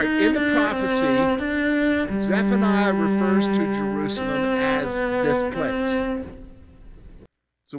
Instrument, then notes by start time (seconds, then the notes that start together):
cello
0.00 D#4
0.34 D4
0.69 C4
1.38 D4
2.09 G3
4.16 C4
4.82 B3
5.53 C4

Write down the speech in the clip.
right, in the prophecy, Zephaniah refers to Jerusalem as this place. So